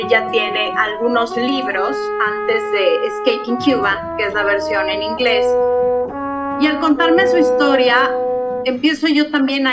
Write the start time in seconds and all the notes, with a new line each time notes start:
0.00 F#4
0.85 E4
1.29 F#4
1.74 G#4
3.47 F#4
3.92 E4
4.33 D#4
5.21 B3
6.09 C#4
6.94 B3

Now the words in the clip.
él ya tiene algunos libros antes de Escaping Cuba, que es la versión en inglés. Y al contarme su historia, empiezo yo también a